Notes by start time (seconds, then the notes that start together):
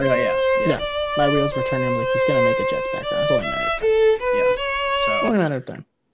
0.00 C5
0.78 D5
1.51 C5
3.02 D5
3.41 E5
3.81 A4
4.19 B4
4.56 C#5